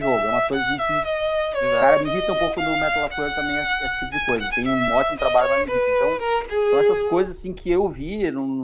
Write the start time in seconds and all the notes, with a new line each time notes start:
0.00 E5
0.52 F#5
0.78 E5
1.04 D#5
1.54 C#5
2.04 D#5
2.57 F5
3.11 F#5
4.11 G#5
4.39 F#5
4.51 G#5
4.64 E5
5.19 D#5
5.40 C#5
5.67 B4
6.19 A#4
6.49 G#4